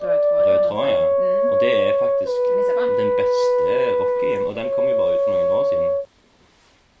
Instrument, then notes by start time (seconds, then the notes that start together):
horn
0.00 D5
0.74 C#5
2.26 B4
4.55 C#5